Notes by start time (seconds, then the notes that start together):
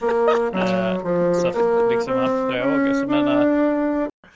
0.00 A#3
0.52 F#3
1.03 F3
1.54 A#3
2.06 C4
2.58 C#4
3.07 D4